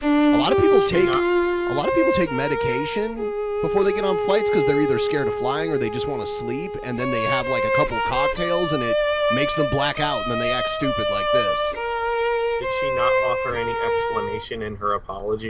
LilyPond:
\new Staff \with { instrumentName = "violin" } { \time 4/4 \tempo 4 = 133 d'4 g'4 f'2 | c''4 ais'2 gis'4~ | gis'1~ | gis'2.~ gis'8 cis''8~ |
cis''8 c''4 ais'8 c''8 d''4.~ | d''2 dis''2 | d''2 ais'2 | c''2 ais'2 | }